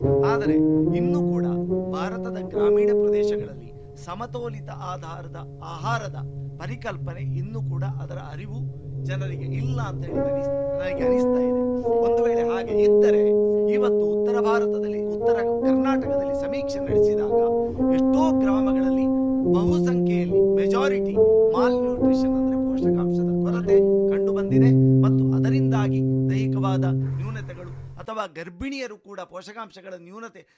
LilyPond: \new Staff \with { instrumentName = "tuba" } { \time 4/4 \tempo 4 = 71 cis8 dis8 f4 fis4 gis4 | cis1~ | cis1 | cis'4 b4 ais4 gis4~ |
gis2 ais8 c'8 cis'4 | gis8 ais8 c'2 f4 | g4 a8 b8 c'4 f4 | g4 c2. | }